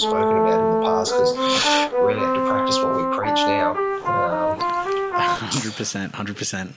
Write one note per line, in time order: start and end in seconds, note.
0.00 1.07 A3
1.08 1.34 B3
1.34 1.61 C4
1.63 1.90 D4
1.91 2.15 B3
2.15 3.22 C4
3.24 3.74 D4
3.74 4.01 G4
4.05 4.31 F4
4.31 4.57 D#4
4.59 4.85 F4
4.85 5.11 G4
5.11 5.38 F4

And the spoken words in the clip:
spoken about in the past? Because we really have to practice what we preach now. Um, Hundred percent, hundred percent.